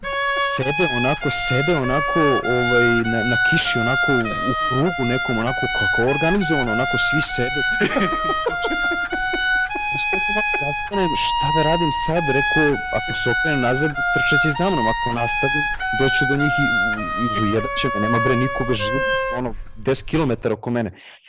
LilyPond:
\new Staff \with { instrumentName = "oboe" } { \time 4/4 \tempo 4 = 99 cis''4 gis''4 f''4 cis''4 | f''4 fis''4 f''4 dis''4 | f''4 fis''4 gis''8 fis''8 f''4 | fis''4 dis''4 f''4 fis''4 |
gis''2 ais''2 | gis''4 fis''2 f''4 | ais''4 gis''4 fis''4 f''4 | dis''4 cis''2 c''4 | }